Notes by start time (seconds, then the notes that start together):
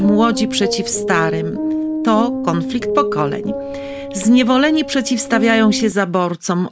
0.00 D4
0.30 C4
0.61 A#3
0.93 G#3
1.54 D#4
2.14 C4
2.80 G#3
3.45 C#4
5.29 C4